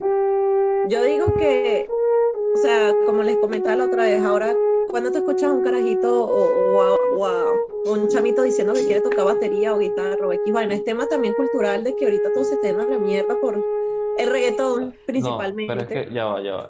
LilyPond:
\new Staff \with { instrumentName = "horn" } { \time 4/4 \tempo 4 = 129 g'2 gis'2 | ais'4 gis'2~ gis'8 fis'8~ | fis'4. gis'4 fis'4.~ | fis'4. b'2 ais'8~ |
ais'8 gis'2.~ gis'8~ | gis'2.~ gis'8 ais'8~ | ais'4. gis'2~ gis'8~ | gis'1 | }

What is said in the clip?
Yo digo que, o sea, como les comentaba la otra vez, ahora cuando te escuchas a un carajito o, o a, o a un chamito diciendo que quiere tocar batería o guitarra o X vaina, es tema también cultural de que ahorita todo se yendo a la mierda por el reggaetón principalmente. No, pero es que ya va, ya va.